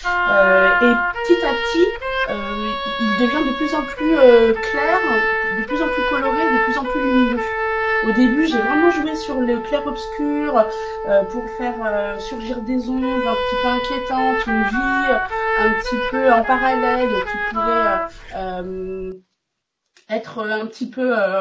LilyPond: \new Staff \with { instrumentName = "oboe" } { \time 4/4 \tempo 4 = 106 f'2 ais'4. c''8 | cis''2. b'4 | a'2 b'4 a'4 | b'4 a'2 g'4 |
a'1~ | a'2. b'4~ | b'4 a'8 g'8 fis'4 a'4 | b'8 a'8 gis'8 a'8 b'8 gis'8 e'4 | }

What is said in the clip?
euh, et petit à petit, euh, il devient de plus en plus euh, clair, de plus en plus coloré, de plus en plus lumineux. Au début, j'ai vraiment joué sur le clair-obscur euh, pour faire euh, surgir des ombres un petit peu inquiétantes, une vie un petit peu en parallèle qui pourrait être un petit peu